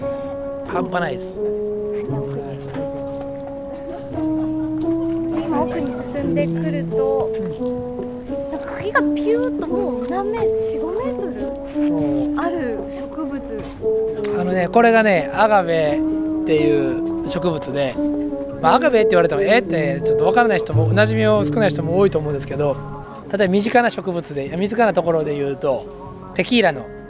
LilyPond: \new Staff \with { instrumentName = "tuba" } { \time 4/4 \tempo 4 = 87 cis'4 fis4 gis4 cis4 | cis'2 dis'4 e'4 | b4 e4 a4 b4 | cis'4 d'4 b4 a4 |
b8 cis'8 d'4 cis'2 | a8 gis8 fis4 cis'4 dis'4 | e'4 cis'4 d'8 cis'8 b8 a8 | g8 e8 a4 a,4 d4 | }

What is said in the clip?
半端ないです、じゃあ奥にで今奥に進んでくると、なんか茎がピューっともう何メ45メートル そある植物。うあのねこれがねアガベっていう植物で、まあ、アガベって言われてもえってちょっとわからない人もお馴染みを少ない人も多いと思うんですけど例えば身近な植物で身近なところで言うとテキーラの